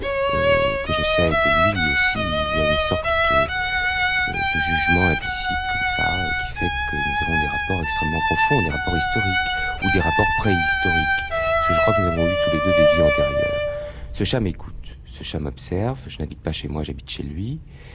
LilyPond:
\new Staff \with { instrumentName = "violin" } { \time 4/4 \tempo 4 = 138 cis''2 dis''4 e''4 | fis''4 dis''2 e''4 | fis''2 g''2 | fis''2. gis''4~ |
gis''2 a''2 | fis''2~ fis''8 g''8 a''4 | g''2 e''2 | d''1 | }